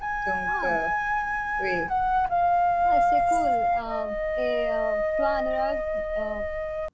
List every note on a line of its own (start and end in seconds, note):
0.00 1.88 G#5
1.88 2.27 F#5
2.29 3.83 F5
3.83 6.88 D#5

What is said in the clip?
Donc, Ah. euh, oui. Ah, c'est cool. Euh, et euh, toi, Anurag, euh,